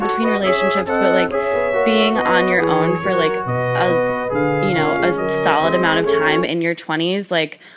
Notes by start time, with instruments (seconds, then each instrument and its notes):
0.00 trombone F#4, tuba F#4, horn A4, trumpet C#5
0.20 horn B4, trumpet D#5
0.42 tuba C#4, trombone G#4, horn C#5, trumpet E5
0.85 tuba C4, trombone A4, horn D#5, trumpet F#5
1.28 tuba C#4, trombone G#4, horn C#5, trumpet E5
1.53 tuba B3
1.73 tuba A#3, trombone F#4
2.13 tuba B3, horn B4, trumpet D#5
2.57 tuba E3, trombone G#4, trumpet C#5
3.02 tuba F#3, trombone F#4, horn A#4
3.44 tuba B2, horn B4, trumpet D#5
3.87 tuba B3
4.29 tuba D3, trombone G#4, trumpet F5
4.74 tuba A#3, trombone C#4, horn F4
4.97 tuba G#3
5.16 tuba F#3, horn A#4, trumpet D#5
5.59 tuba G#3, trombone C4, horn G#4
6.04 tuba A3, trombone C#4, trumpet C#5
6.24 horn F#4